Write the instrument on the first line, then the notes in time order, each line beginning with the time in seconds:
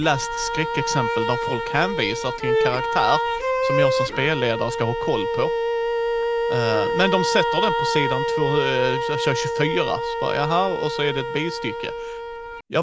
violin
0.02 A#4
2.39 A4
2.74 A#4
3.41 C5
4.11 A#4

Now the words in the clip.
läst skräckexempel där folk hänvisar till en karaktär som jag som mm. spelledare ska ha koll på. Uh, men de sätter den på sidan 2, uh, 24, så bara, jaha, och så är det ett bistycke. Jag